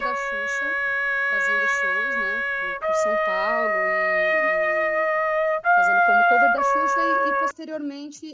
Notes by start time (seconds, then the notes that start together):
0.00 C#5
2.81 D#5
5.63 F5
6.57 C#5